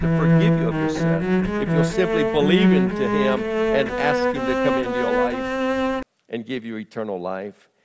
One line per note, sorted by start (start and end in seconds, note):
0.01 0.71 E3
0.71 0.95 D#3
0.99 1.20 E3
1.20 1.44 F#3
1.45 1.66 G#3
1.66 1.90 E3
1.91 2.40 A3
2.41 2.89 F#3
2.90 3.37 G#3
3.37 3.86 A3
3.89 4.35 B3
4.35 4.83 C4
4.84 5.31 B3
5.31 6.03 C4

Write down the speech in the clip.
to forgive you of your sin if you'll simply believe into Him and ask Him to come into your life and give you eternal life.